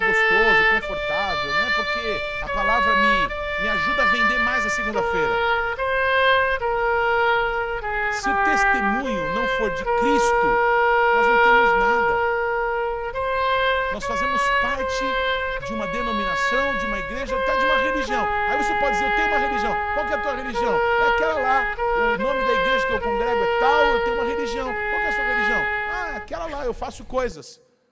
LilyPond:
\new Staff \with { instrumentName = "oboe" } { \time 4/4 \tempo 4 = 73 a'4 d''2 cis''4 | d''2 ais'4 c''4 | ais'4. gis'8 g'4 c''4 | ais'1 |
c''4 cis''4 c''4 cis''4~ | cis''4 c''4 gis'2~ | gis'4 ais'4 gis'8 ais'8 c''4 | ais'2 gis'2 | }